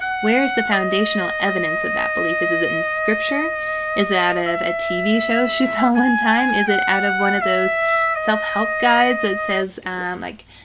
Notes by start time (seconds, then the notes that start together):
0.00 F#5
0.72 D#5
4.44 E5
5.94 G#5
6.67 F#5
7.41 E5
8.15 D#5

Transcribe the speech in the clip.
Where is the foundational evidence of that belief? Is, is it in scripture? Is it out of a TV show she saw one time? Is it out of one of those self help guides that says, um, like,